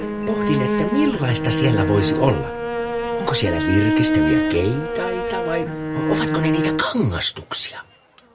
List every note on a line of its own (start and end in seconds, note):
0.00 1.13 G#3
1.14 2.27 D#3
2.30 3.43 A#3
3.43 4.55 D#4
4.55 5.66 A#3
5.66 6.79 D#3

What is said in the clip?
Pohdin, että millaista siellä voisi olla. Onko siellä virkistäviä keitaita vai ovatko ne niitä kangastuksia?